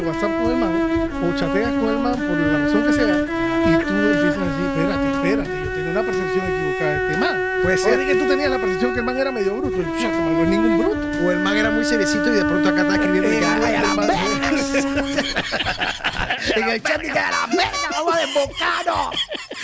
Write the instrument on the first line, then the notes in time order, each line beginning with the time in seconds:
cello
0.00 E4
1.10 C#4
2.18 D4
3.27 E4
3.82 D4
4.35 C#4
5.44 F#4
9.81 E4
10.90 D4
14.19 C#4